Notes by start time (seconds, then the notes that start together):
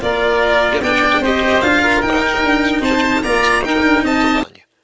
0.00 A#3 F4 A#4 D5
0.81 B3 D4 D5 G5
1.19 C4 G4 C5 D#5
1.61 D4 F4 F5
1.82 A#4
2.01 D#4 G5
2.43 D4
2.80 C4 C5 A5
3.23 A#3 F4 D5 A#5
3.61 D#4 A#4 G5
3.83 D4
4.03 C4 D#5 A5